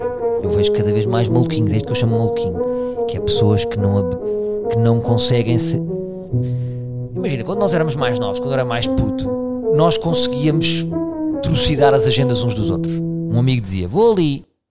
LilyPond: \new Staff \with { instrumentName = "tuba" } { \time 4/4 \tempo 4 = 143 b8 ais8 gis4. fis8 e8 dis8 | cis8 b8 ais4 b4 ais8 gis8 | ais4 b4 gis4 ais4 | b4 e4 fis4 b,4~ |
b,4 fis4 ais4 b4~ | b4 c'4 b4 a4 | b4 e4 e'8 dis'8 cis'8 b8 | a4 b4 e2 | }